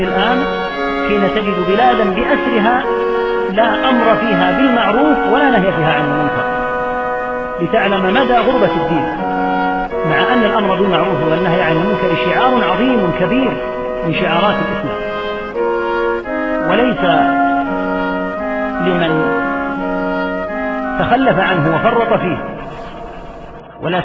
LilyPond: <<
  \new Staff \with { instrumentName = "flute" } { \time 4/4 \tempo 4 = 85 fis''4 f''4 dis''4 cis''4~ | cis''4 dis''4 e''4 fis''4 | dis''1 | gis''4 fis''4 e''4 dis''4~ |
dis''1~ | dis''2 cis''4 dis''4 | f''4 dis''2 cis''4 | dis''2 cis''2 | }
  \new Staff \with { instrumentName = "oboe" } { \time 4/4 cis''2 c''4 gis'4 | ais'4 gis'2 fis'4~ | fis'2. b'4~ | b'4 ais'4 cis''4 b'4~ |
b'1 | cis''4 c''4 ais'4 gis'8 fis'8 | f'4 ais'4 gis'8 fis'8 f'4 | ais'4 gis'8 fis'8 f'2 | }
  \new Staff \with { instrumentName = "clarinet" } { \time 4/4 ais'4 gis'4. fis'8 f'4 | fis'4 dis'4 cis'2 | b2. fis'4 | e'8 dis'8 cis'4 fis'2~ |
fis'1 | ais'4 gis'4 f'4 dis'4 | cis'2 c'4 cis'4~ | cis'4 c'4 gis2 | }
  \new Staff \with { instrumentName = "bassoon" } { \time 4/4 fis4 cis'4 gis4 cis4 | ais4 c'4 cis'4 ais4 | b1 | e4 fis4 ais4 b4~ |
b1 | g4 gis4 ais4 c'4 | cis'4 fis4 gis4 ais8 gis8 | fis4 gis4 cis2 | }
>>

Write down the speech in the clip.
الآن حين تجد بلادا بأسرها لا أمر فيها بالمعروف ولا نهي فيها عن المنكر. لتعلم مدى غربة الدين. مع أن الأمر بالمعروف والنهي عن المنكر شعار عظيم كبير من شعارات الإسلام. وليس لمن تخلف عنه وفرط فيه ولا